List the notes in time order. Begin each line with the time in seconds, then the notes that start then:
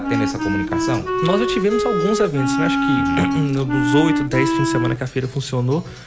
0.00 C#4
0.35 D#4
0.67 E4
1.03 F#4
1.65 G#4
2.31 C#4
3.65 D4
4.29 E4